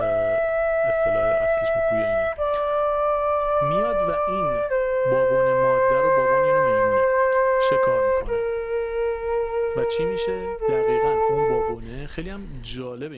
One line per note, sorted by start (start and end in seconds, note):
0.00 2.35 E5
2.37 4.70 D5
4.70 8.22 C5
8.27 10.60 A#4
10.60 11.78 A4